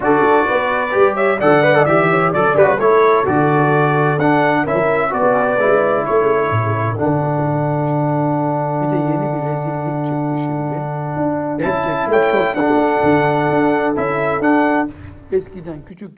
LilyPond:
<<
  \new Staff \with { instrumentName = "trumpet" } { \time 4/4 \tempo 4 = 129 d''2~ d''8 e''8 fis''4 | e''4 d''8 b'8 cis''4 d''4~ | d''4 fis''4 e''4 d''4~ | d''4 cis''2 fis''4~ |
fis''1~ | fis''1~ | fis''4 a''4 g''4 fis''4~ | fis''2 e''4 fis''4 | }
  \new Staff \with { instrumentName = "horn" } { \time 4/4 a'4 b'4. cis''8 d''4~ | d''8 cis''8 d''4 a'2~ | a'2 ais'4 b'4~ | b'4 a'2.~ |
a'1~ | a'1~ | a'2 cis''4 a'4~ | a'1 | }
  \new Staff \with { instrumentName = "trombone" } { \time 4/4 fis'2 g'4 a'8 b'16 a'16 | g'4 a'8 g'16 fis'16 e'4 fis'4~ | fis'4 d'4 e'4 fis'4 | e'2. d'4~ |
d'1~ | d'1~ | d'4 e'2 d'4~ | d'2 e'4 d'4 | }
  \new Staff \with { instrumentName = "tuba" } { \time 4/4 d'4 b4 g4 d4 | e4 fis8 g8 a4 d4~ | d4 d'4 cis'4 b4 | gis4 a4 a,4 d4~ |
d1~ | d1 | d'4 cis'4 a4 d'4 | d4 d'4 cis'4 d'4 | }
>>